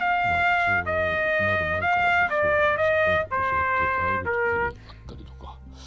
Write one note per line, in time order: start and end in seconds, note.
0.00 0.84 F5
0.85 1.81 D#5
1.81 2.29 F5
2.29 2.77 D5
2.77 3.25 D#5
3.31 4.25 C5
4.25 4.73 A#4